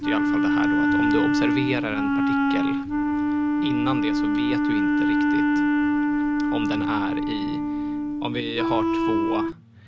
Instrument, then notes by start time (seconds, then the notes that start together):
clarinet
0.00 D4
1.90 C#4
2.86 D4
8.55 E4